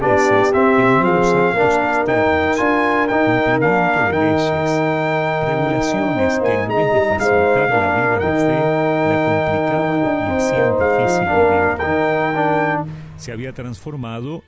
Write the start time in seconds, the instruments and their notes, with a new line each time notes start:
0.00 tuba B3, trombone D4, horn G4, trumpet D5
0.52 trombone C4, tuba C4, trumpet E5
1.01 tuba F3, horn G#4, trumpet F5
1.53 tuba A#3, trombone D4, horn A#4
2.06 trombone D#4, tuba D#4, trumpet G5
2.56 tuba D4, trombone F4, trumpet G#5
3.07 trombone D#4, tuba D#4, trumpet G5
3.60 tuba A#3, trombone D4, trumpet F5
4.08 tuba D#3, trombone D#4, trumpet G5
5.66 tuba D#4
5.91 tuba D4
6.15 tuba C4, horn C5
6.40 tuba A#3, trumpet G#5
6.67 tuba G#3, horn D#5, trumpet A#5
6.91 tuba G3
7.19 tuba G#3, horn C5, trumpet F5
7.69 tuba A#3, trombone D4, horn A#4
8.19 tuba D#3, trombone D#4, trumpet G5
9.75 tuba D#4
10.04 tuba D4
10.26 tuba C4, horn C5
10.54 tuba A#3
10.79 tuba G#3, trumpet F5
11.04 tuba F3
11.26 trombone D4, horn A#4
11.33 tuba A#3
11.78 tuba D#3, trombone D#4, trumpet G5
12.35 trombone D4